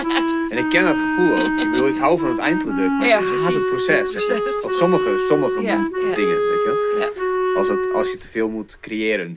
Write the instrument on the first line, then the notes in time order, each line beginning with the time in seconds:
clarinet
0.00 E4
0.53 D#4
2.14 E4
2.39 D#4
2.64 C#4
3.13 F#4
4.13 G#4
4.64 F#4
5.65 E4
5.90 F#4
6.13 G#4
7.15 F#4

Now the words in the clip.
En ik ken dat gevoel ook. Ik bedoel, ik hou van het eindproduct, maar Ja, ik haat precies. het proces. Het zeg maar. proces. Of sommige, sommige Ja, dingen, weet je wel. ja. Als, het, als je te veel moet creëren,